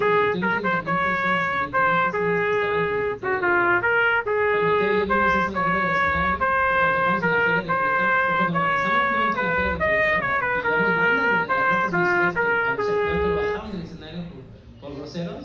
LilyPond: \new Staff \with { instrumentName = "trumpet" } { \time 4/4 \tempo 4 = 141 gis'4 ais'8 c''8 cis''2 | c''4 gis'2~ gis'8 fis'8 | f'4 ais'4 gis'2 | c''4 cis''2 c''4~ |
c''4 ais'4 c''2 | cis''2 b'4 dis''4 | cis''8 b'8 ais'2 c''4 | f'4 ais'4 gis'2 | }